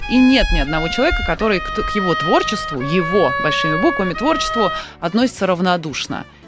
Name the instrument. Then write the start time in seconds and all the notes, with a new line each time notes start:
oboe
0.01 G#5
0.66 F5
1.39 D#5
2.79 C#5
4.13 D#5